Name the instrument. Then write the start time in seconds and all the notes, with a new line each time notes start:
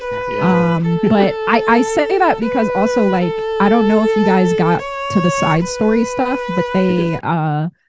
violin
0.00 B4
0.83 A4
2.41 B4
3.20 A4
4.79 C#5
5.60 B4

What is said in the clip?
Yeah. um but i i say that because also like i don't know if you guys got to the side story stuff but did. they uh